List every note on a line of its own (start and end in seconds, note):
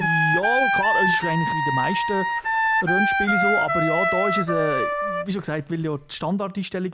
0.00 0.41 G#5
0.42 0.82 G5
0.82 1.20 A5
1.20 2.43 A#5
2.44 2.84 A5
2.86 3.26 G5
3.26 3.67 F5
3.67 4.47 E5
4.47 5.28 D5